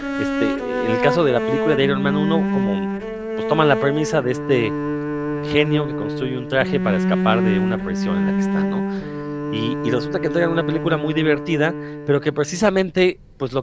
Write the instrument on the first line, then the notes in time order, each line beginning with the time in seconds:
cello
0.00 C#4
0.59 B3
1.19 A3
1.81 G3
3.00 A3
4.19 D3
6.58 F#3
7.79 G3
8.99 D3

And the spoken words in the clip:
este, en el caso de la película de Iron Man 1, como pues toman la premisa de este genio que construye un traje para escapar de una presión en la que está, ¿no? Y, resulta que entregan una película muy divertida, pero que precisamente, pues lo